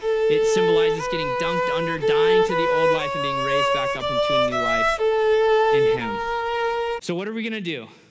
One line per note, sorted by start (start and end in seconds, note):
0.00 0.97 A4
0.97 1.97 B4
2.01 2.49 A4
2.49 2.99 B4
2.99 3.99 C#5
4.00 4.50 D5
4.51 4.98 E5
4.98 5.98 A4
6.00 7.00 A#4